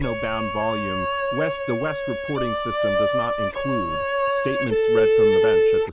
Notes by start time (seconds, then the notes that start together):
0.02 C#5
2.35 D5
3.53 C#5
4.70 A4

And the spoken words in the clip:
no bound volume. West the West reporting system does not include statements read from the bench at the